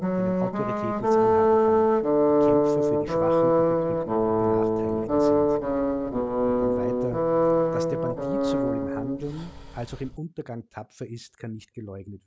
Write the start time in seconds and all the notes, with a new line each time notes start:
0.00 F#3
0.51 G#3
1.01 A3
2.02 D3
3.06 E3
4.05 A2
5.07 D3
5.60 C#3
6.10 B2
7.11 E3
8.15 C#3